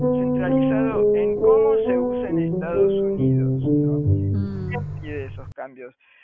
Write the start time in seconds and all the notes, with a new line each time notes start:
0.00 B3
0.47 C4
0.92 G#3
1.39 A3
1.84 B3
2.28 E3
2.50 F#3
2.74 G3
3.17 C3
3.63 D3
4.04 G2